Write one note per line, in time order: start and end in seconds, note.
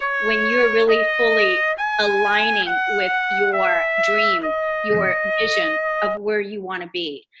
0.00 0.87 C#5
0.88 1.76 D#5
1.77 2.65 G#5
2.66 3.52 F#5
3.52 4.40 E5
4.42 6.17 D#5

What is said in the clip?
when you're really fully aligning with your dream your mm-hmm. vision of where you want to be.